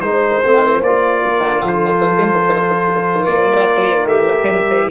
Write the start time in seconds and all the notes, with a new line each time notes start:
0.00 G#3 D#4 C5
0.44 A3 C4
0.80 A#3 F4 D5
1.23 A#4
1.62 F3 A4 C5
3.25 A#3 A#4 D5
4.05 A3 G4 E5
4.48 G3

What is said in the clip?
entonces a veces, o sea, no, no todo el tiempo, pero pues estuve ahí un rato y llegaba la gente